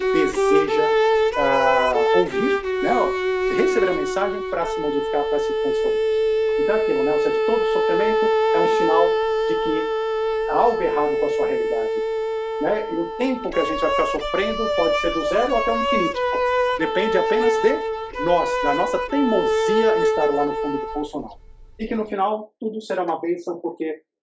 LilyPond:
\new Staff \with { instrumentName = "violin" } { \time 4/4 \tempo 4 = 91 fis'8 g'8 a'4 b'4 a'8 g'8 | fis'2. a'4~ | a'1~ | a'1~ |
a'1~ | a'8 cis''4 d''2 cis''8~ | cis''8 b'4 a'2 b'8~ | b'4 a'2. | }